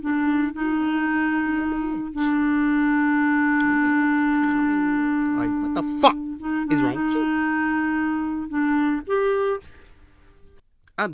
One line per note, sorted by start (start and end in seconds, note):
0.00 0.53 D4
0.53 2.12 D#4
2.12 6.37 D4
6.39 6.65 D#4
6.65 6.92 D4
6.92 8.48 D#4
8.48 9.01 D4
9.07 9.60 G4